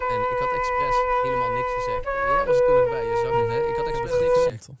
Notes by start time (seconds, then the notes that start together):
0.00 B4
2.04 C#5
2.46 B4
2.85 A#4
4.09 B4